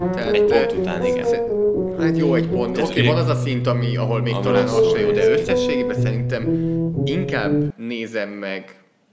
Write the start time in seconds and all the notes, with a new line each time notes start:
0.00 F#3
0.24 G#3
0.50 A#3
0.75 F#3
1.00 B3
1.23 A#3
1.48 G#3
1.76 F#3
1.97 E3
2.50 F#3
2.96 B2
4.45 B3
4.72 A3
4.96 G#3
5.18 A3
5.47 B3
5.96 B2
6.43 E3
6.96 C#3
7.43 D3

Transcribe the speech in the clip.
Tehát, Egy pont után, igen. Hát jó egy pont. Oké, okay, van az a szint, ami, ahol még Ahol talán az se jó, de összességében szerintem inkább nézem meg